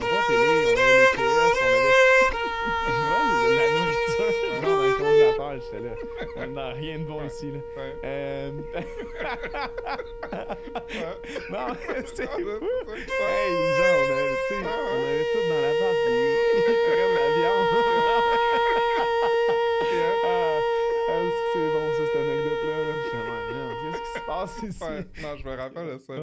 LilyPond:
\new Staff \with { instrumentName = "violin" } { \time 4/4 \tempo 4 = 78 ais'4 c''8 ais'8 c''4 ais'4~ | ais'2 g'8 a'8 ais'4~ | ais'1~ | ais'1~ |
ais'4 c''2 ais'4~ | ais'1~ | ais'1~ | ais'1 | }